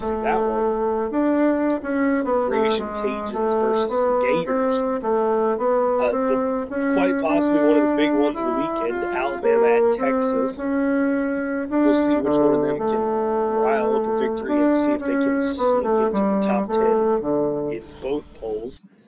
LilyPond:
\new Staff \with { instrumentName = "bassoon" } { \time 4/4 \tempo 4 = 108 a2 d'4~ d'16 cis'8. | b8 a8 gis4 a4 b4 | c'4 a4 b4 c'4 | cis'4 d'2 e'4 |
f'4 ais4 c'4 cis'4~ | cis'4 d'4 d4 a4~ | a2 d'4 cis'4 | b8 a8 g4 a4 d4 | }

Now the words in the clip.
see that one. Raging Cajuns versus some Gators. Uh, the quite possibly one of the big ones of the weekend. Alabama at Texas. We'll see which one of them can rile up a victory and see if they can sneak into the top ten in both polls,